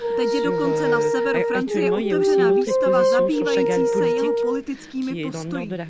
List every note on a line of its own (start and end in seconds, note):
0.00 1.65 A#4
1.67 2.00 G#4
2.00 2.66 G4
2.66 3.32 C5
3.32 4.64 A#4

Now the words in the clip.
Teď je dokonce na euh, severu Francie otevřená výstava zabývající se jeho politickými postoji.